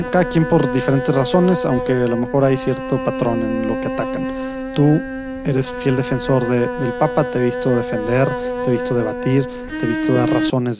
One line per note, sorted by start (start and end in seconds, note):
0.00 2.41 B3
2.41 5.63 C4
5.63 9.68 B3
9.69 10.50 D#4